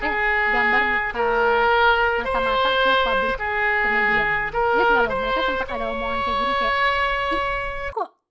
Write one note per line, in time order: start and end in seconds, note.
0.00 1.13 G#4
1.15 2.24 A#4
2.24 3.37 C5
3.39 4.52 G#4
4.53 5.08 A#4
5.08 5.65 C5
5.67 7.92 C#5